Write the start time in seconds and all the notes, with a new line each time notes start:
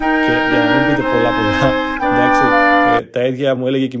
0.00 D#4 A#4 G5
0.49 D4
0.99 C4 C5 G#5
1.99 B3 D4 D5 G5
2.50 F5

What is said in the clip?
Και για να μην πείτε πολλά πολλά, εντάξει, ε, τα ίδια μου έλεγε και η